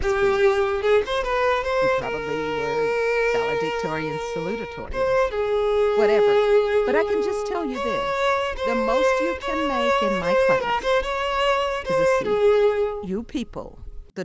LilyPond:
\new Staff \with { instrumentName = "violin" } { \time 4/4 \tempo 4 = 147 g'2 gis'8 c''8 b'4 | c''4 ais'2.~ | ais'1 | c''4 gis'2.~ |
gis'2. cis''4~ | cis''4 c''2 cis''4~ | cis''4 c''4 ais'8 c''8 cis''4~ | cis''4 c''4 gis'2 | }